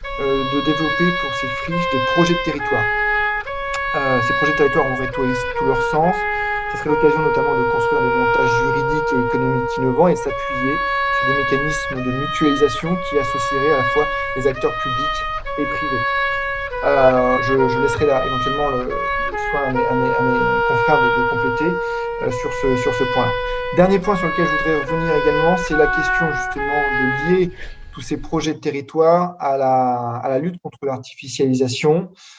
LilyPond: \new Staff \with { instrumentName = "oboe" } { \time 4/4 \tempo 4 = 70 cis''2 c''4 gis'4 | cis''2 b'8 ais'8 gis'4 | ais'1 | cis''2 dis''4 cis''4~ |
cis''4 dis''4 cis''4. b'8 | cis''8 ais'8 dis''4 cis''8 gis'8 ais'4~ | ais'2 b'2 | cis''4 b'4 fis'4 gis'4 | }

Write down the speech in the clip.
de développer pour ces friches des projets de territoire. Euh, ces projets de territoire auraient tout, leur sens. Ce serait l'occasion notamment de construire des montages juridiques et économiques innovants et s'appuyer sur des mécanismes de mutualisation qui associeraient à la fois les acteurs publics et privés. Euh, je, laisserai là éventuellement le, soin à mes, confrères de, compléter euh, sur ce, point-là. Dernier point sur lequel je voudrais revenir également, c'est la question justement de lier tous ces projets de territoire à la lutte contre l'artificialisation.